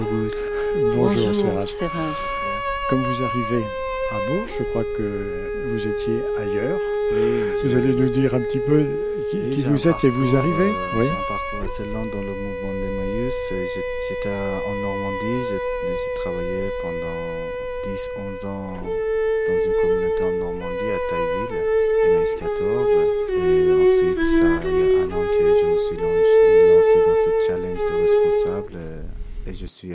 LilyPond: \new Staff \with { instrumentName = "viola" } { \time 4/4 \tempo 4 = 67 gis'2 cis''2 | c''4 gis'2.~ | gis'2. cis''4~ | cis''4 b'2.~ |
b'1~ | b'4 a'2 b'4 | a'4 gis'4 fis'4 e'8 fis'8 | gis'4 a'2 gis'4 | }